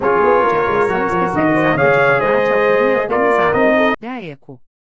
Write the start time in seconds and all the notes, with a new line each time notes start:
0.00 C#4 F4 G#4 C#5
0.24 B3
0.41 A#3 A#4
0.67 G#3
0.87 F#3 F#4
1.09 F3
1.33 D#3 D#5
1.53 C5
1.74 C#3 G#4 C#5 F5
2.19 G#3 C5 D#5
3.08 A#3 F4 A#4 D5
3.53 C4 D#4 D#5
3.76 A4